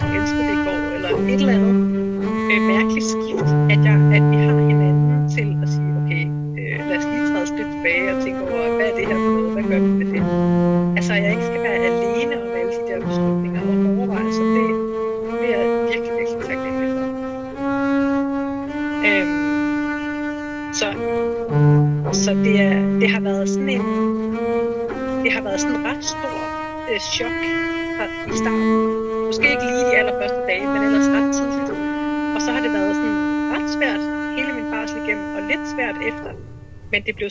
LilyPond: \new Staff \with { instrumentName = "double bass" } { \time 4/4 \tempo 4 = 53 d'4 g4 a4 d4~ | d2 d'4 c'8 ais8 | a8 g8 f4 ais4. f8 | g8 a4 ais4 c'4 cis'8~ |
cis'8 d'2 ais8 d8 g8~ | g4 a8 ais8 c'8 d'8 dis'4 | e'4 a4 b4 cis'4 | d'1 | }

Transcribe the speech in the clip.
hun elskede det i går, eller et eller andet øh, mærkeligt skift, at, jeg, at vi har hinanden til at sige, okay, øh, lad os lige træde skridt tilbage og tænke over, hvad er det her for noget, hvad gør vi med det? Altså, jeg ikke skal være alene om alle de der beslutninger og overvejelser, det, det er jeg virkelig, virkelig taknemmelig for. Øhm, så så det, er, det har været sådan en det har været sådan en ret stor øh, chok fra, i starten. Måske ikke lige de allerførste dage, men ellers ret tidligt. Og så har det været sådan ret svært hele min barsel igennem, og lidt svært efter. Men det blev